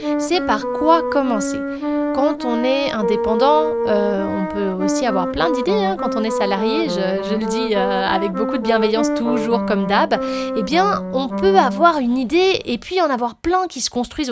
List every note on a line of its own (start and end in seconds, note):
0.00 0.30 D4
0.32 0.59 C#4
0.59 1.18 B3
1.20 1.79 C#4
1.79 2.37 D4
2.37 2.97 D#4
2.99 4.16 A#3
4.16 4.75 D#4
4.78 5.04 D4
5.04 5.34 C4
5.37 5.66 B3
5.66 5.95 G3
5.96 6.25 C4
6.25 6.55 B3
6.55 6.84 A3
6.84 7.14 F3
7.15 7.40 G3
7.40 7.70 A3
7.73 8.02 B3
8.05 8.32 E4
8.32 8.61 C4
8.61 8.91 A3
8.95 9.22 D4
9.22 9.49 D3
9.49 10.08 G3
10.13 10.70 C4
10.70 11.28 F#3
11.28 11.88 G3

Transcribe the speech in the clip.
c'est par quoi commencer? Quand on est indépendant, euh, on peut aussi avoir plein d'idées. Hein. Quand on est salarié, je, le dis euh, avec beaucoup de bienveillance, toujours comme d'hab, eh bien, on peut avoir une idée et puis en avoir plein qui se construisent